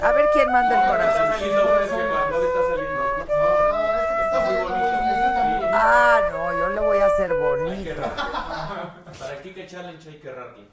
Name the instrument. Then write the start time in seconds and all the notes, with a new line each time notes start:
flute
0.00 D5
0.47 F#5
0.91 E5
1.39 D5
1.87 C#5
2.30 B4
2.76 C#5
3.28 D5
3.72 E5
4.66 F#5
5.60 E5
5.83 D5
6.31 C#5
6.79 D5
7.27 B4